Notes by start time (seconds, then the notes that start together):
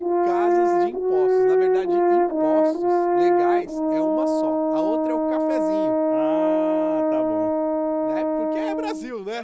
0.00 F4
0.93 F#4
1.83 F4
2.29 D#4
2.74 F4
3.66 D#4